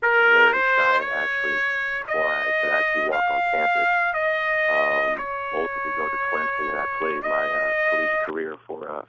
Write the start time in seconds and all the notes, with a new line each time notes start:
0.02 A#4
0.52 C5
1.00 C#5
2.07 D#5
3.12 F5
4.13 D#5
5.17 C#5
7.22 D#5